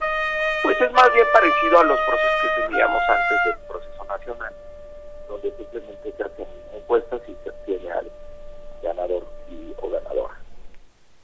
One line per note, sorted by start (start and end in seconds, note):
0.00 0.90 D#5
0.94 1.78 D5
1.78 2.67 D#5
2.72 3.56 F5
3.56 10.27 D5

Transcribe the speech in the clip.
Pues es más bien parecido a los procesos que teníamos antes del proceso nacional, donde simplemente se hacen encuestas y se obtiene al ganador y, o ganadora.